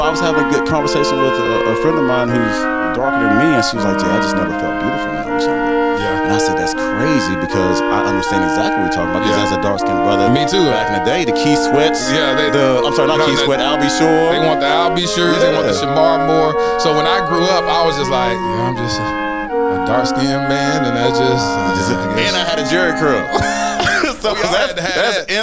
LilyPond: <<
  \new Staff \with { instrumentName = "flute" } { \time 4/4 \tempo 4 = 80 ais'4 c''4 cis''4 dis''4 | f''4 dis''4 f''2 | g''4 gis''2 g''4 | gis''4 f''4 fis''4 f''4 |
dis''4 cis''4 fis''4 f''4 | dis''4 f''4 fis''4 gis''4 | ais''4 gis''4 fis''4 f''4~ | f''4 dis''2 f''4 | }
  \new Staff \with { instrumentName = "oboe" } { \time 4/4 f'4 c''4. ais'8 gis'8 fis'8 | f'4 ais'4 c''4 ais'4~ | ais'4 c''4 ais'2 | c''4 ais'2~ ais'8 gis'8~ |
gis'4 ais'4 gis'4. ais'8 | c''4 cis''2.~ | cis''4 c''4 ais'4 gis'4 | ais'2 gis'2 | }
  \new Staff \with { instrumentName = "clarinet" } { \time 4/4 cis'4 f'2 dis'4 | cis'4 dis'2 d'4 | dis'2 f'4 dis'4~ | dis'4 f'4 dis'4 d'4 |
dis'4 f'4 dis'4 f'8 fis'8 | gis'2 ais'4 gis'4 | fis'8 f'8 dis'4 cis'2~ | cis'2 c'4 gis4 | }
  \new Staff \with { instrumentName = "bassoon" } { \time 4/4 ais4 a4 ais4 c'4 | cis'4 g4 gis4 ais4 | dis4 c'4 d'4 dis'4 | c'4 d'4 dis'4 ais4 |
c'4 ais4 c'4 cis'4 | gis4 cis'4 ais4 f4 | fis4 gis4 ais8 c'8 cis'8 c'8 | ais8 gis8 fis4 gis4 cis4 | }
>>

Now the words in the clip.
I was having a good conversation with a, a friend of mine who's darker than me, and she was like, "Jay, I just never felt beautiful when I was younger." Yeah. And I said, "That's crazy because I understand exactly what you're talking about." Because Yeah. as a dark skinned brother, Me too. Back in the day, the Keith Sweats, Yeah, they- the I'm sorry, not No, Key no, Sweat, Al B. Sure. They want the Al B. Sures. They want the Shemar Moore. So when I grew up, I was just like, yeah, I'm just a, a dark skinned man, and that's just, uh, I guess. and I had a Jheri curl. so all that's, had to have that's that.